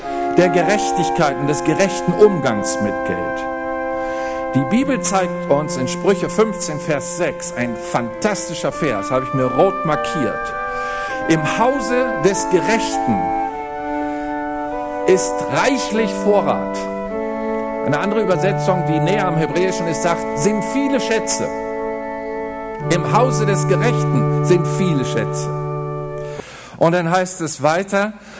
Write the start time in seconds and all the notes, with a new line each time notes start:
0.00 C#4 F4 G#4 F5
0.59 A#4 G5
1.20 C4 C5 G#5
2.41 E4 G5
4.80 F3 F4 A5
7.52 F4
8.10 E4
8.70 D4 D5
9.30 C4
9.88 A#3 G5
10.50 B3
11.09 C4 D#4 C5
11.70 E4
12.29 C#4 A4 A5
12.91 G5
13.50 D4 F#5
14.69 B3 B4
15.89 G3 E5
17.08 A3 C#4 A4
18.27 D3 D4 F#5
19.50 A3 C#4 E5
22.79 D3 F#4 D5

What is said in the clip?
der Gerechtigkeit und des gerechten Umgangs mit Geld. Die Bibel zeigt uns in Sprüche 15, Vers 6, ein fantastischer Vers, habe ich mir rot markiert. Im Hause des Gerechten ist reichlich Vorrat. Eine andere Übersetzung, die näher am Hebräischen ist, sagt, sind viele Schätze. Im Hause des Gerechten sind viele Schätze. Und dann heißt es weiter,